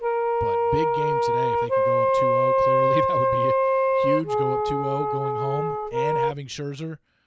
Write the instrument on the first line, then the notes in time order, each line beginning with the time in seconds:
saxophone
0.00 A#4
1.69 C5
4.23 G#4
5.90 A#4